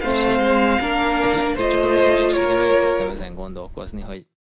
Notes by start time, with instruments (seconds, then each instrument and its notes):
0.00 cello A3, viola C4, violin C5 F5
0.39 cello G#3
0.80 cello A#3, viola D4, violin A#4
1.55 cello A3, viola F4, violin C5 D#5
2.32 cello A#3, violin A#4 C#5